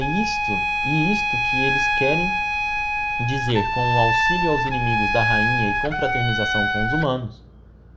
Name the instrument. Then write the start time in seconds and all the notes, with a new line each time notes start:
oboe
0.00 G#5
3.54 A5
4.71 G#5
5.90 F#5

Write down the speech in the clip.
isto e isto que eles querem dizer com o auxílio aos inimigos da rainha e confraternização com os humanos.